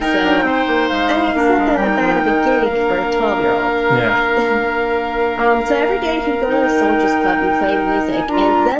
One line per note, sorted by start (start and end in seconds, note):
0.00 0.21 D#4
0.00 1.34 D#4
0.00 0.44 A#4
0.00 0.89 G5
0.23 0.42 D4
0.42 0.64 C4
0.42 1.35 C5
0.67 0.89 A#3
0.89 1.33 G#3
0.89 1.76 F5
1.33 1.56 A#3
1.33 1.79 D4
1.33 8.72 A#4
1.57 1.76 G#3
1.76 1.98 G3
1.76 2.68 D#4
1.76 2.65 G5
1.99 2.22 F3
2.25 2.69 D#3
2.65 6.49 A#3
2.65 6.47 D4
2.65 6.45 F5
6.47 7.84 D#3
6.47 8.26 D#4
6.47 8.07 G5
7.84 8.27 D#4
8.08 8.29 G#5
8.27 8.72 D4
8.27 8.72 F4
8.27 8.72 A#5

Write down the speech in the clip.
So, I mean, it's not that bad of a gig for a twelve-year-old. Yeah. Um, so every day he'd go to the soldiers club and play music, and the